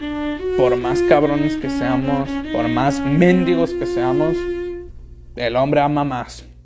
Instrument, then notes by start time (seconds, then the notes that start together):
viola
0.00 D4
0.39 F#4
0.82 F4
1.20 D#4
1.63 C#4
2.02 C4
2.26 C#4
2.44 D#4
2.83 C#4
3.26 C4
3.66 F4